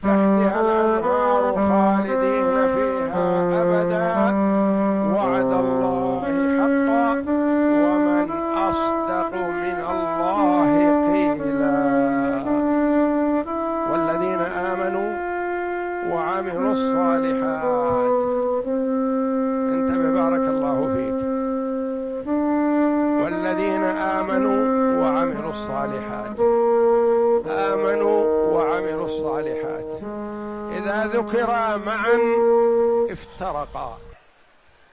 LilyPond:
\new Staff \with { instrumentName = "bassoon" } { \time 4/4 \tempo 4 = 58 g8 a8 b8 g8 c'4 f4 | g4 c4 cis'4 d'4 | e'4 f'8 e'8 d'4 cis'4 | d'4 e'4 f'2 |
c'4 b4 c'2~ | c'4. d'4 dis'4 c'8~ | c'8 gis4 ais4 dis4.~ | dis4 gis2 ais4 | }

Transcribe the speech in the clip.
تحتها الأنهار خالدين فيها أبدا. وعد الله حقا. ومن أصدق من الله قيلا. والذين آمنوا وعملوا الصالحات. انتبه بارك الله فيك. والذين آمنوا وعملوا الصالحات. آمنوا وعملوا الصالحات. إذا ذكرا معا افترقا.